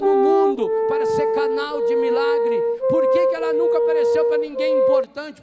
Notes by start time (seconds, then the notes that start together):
0.00 G4
0.57 A4
1.70 A#4
2.80 C5
3.37 A#4
4.53 C5